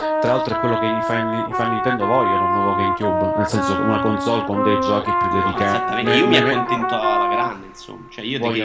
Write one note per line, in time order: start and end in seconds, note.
0.00 0.49 D#4
0.49 1.50 E4
1.51 2.00 F#4
2.00 3.00 F4
3.00 3.51 D#4
3.51 4.52 C#4
4.53 5.04 C4
5.04 5.54 F4
5.55 6.05 F#4
6.05 6.54 G#4
6.54 6.66 F#4
6.66 6.79 F4
6.81 7.02 F#4
7.02 7.52 F4